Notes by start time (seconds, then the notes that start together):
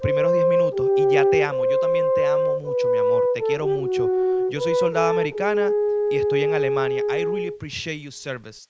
0.00 C5
0.71 G4
1.49 C5
2.63 B4
3.39 A4
3.61 G4
3.77 F#4
4.55 B4
4.92 A4
5.31 G#4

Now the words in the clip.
primeros 10 minutos y ya te amo. Yo también te amo mucho, mi amor. Te quiero mucho. Yo soy soldada americana y estoy en Alemania. I really appreciate your service.